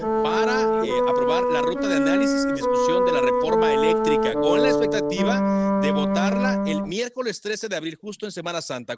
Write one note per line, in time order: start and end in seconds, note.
0.00 0.86 A3
0.88 1.73 B3
1.73 2.58 C#4
2.60 3.46 B3
3.46 4.31 A3
4.31 5.15 D3
5.15 6.86 G3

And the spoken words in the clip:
para eh, aprobar la ruta de análisis y discusión de la reforma eléctrica, con la expectativa de votarla el miércoles 13 de abril, justo en Semana Santa.